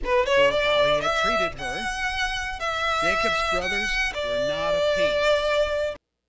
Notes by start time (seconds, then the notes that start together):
0.04 B4
0.26 C#5
0.50 D5
1.00 E5
1.58 F#5
2.59 E5
3.61 F#5
4.14 D5